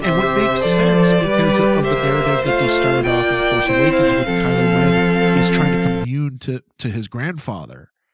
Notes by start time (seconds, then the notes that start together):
0.00 C3 G4 C5 E5
0.60 F3 A4 D5
1.21 G3 G4 B4
1.83 A#3 C5 E5
2.43 A3 F4 F5
3.02 A#3 D5 G5
3.65 C4 E4 C5
3.92 F5
4.24 F3 C4 A4